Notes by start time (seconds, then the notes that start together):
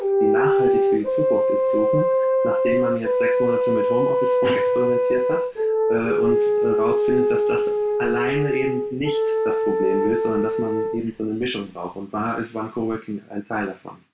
0.00 G4
1.03 C5
3.03 B4
5.55 A4
6.04 G#4
9.03 A4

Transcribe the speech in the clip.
die nachhaltig für die Zukunft ist, suchen, nachdem man jetzt sechs Monate mit Homeoffice rumexperimentiert hat und herausfindet, äh, dass das alleine eben nicht das Problem löst, sondern dass man eben so eine Mischung braucht. Und da ist One Coworking ein Teil davon.